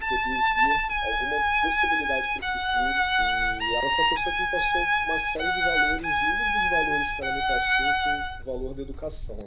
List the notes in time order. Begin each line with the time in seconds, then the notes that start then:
0.00 A5
0.89 G#5
2.41 F#5
3.59 A#5
4.16 G#5
5.39 F#5
6.03 G#5
7.21 F#5